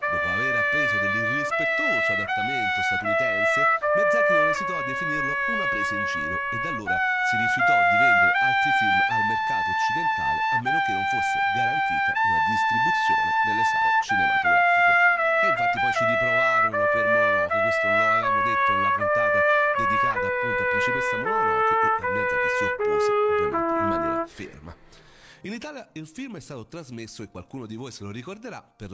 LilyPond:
\new Staff \with { instrumentName = "trumpet" } { \time 4/4 \tempo 4 = 79 d''2 e''4 fis''4 | e''4 d''4 cis''2~ | cis''4 fis''4 f''4 g''4 | a''2 g''2 |
a''2~ a''8 g''8 f''4 | e''8 f''16 g''16 e''4 d''4 e''4 | cis''4 d''4 cis''8 b'4. | a'4 b'4 gis'4 e'4 | }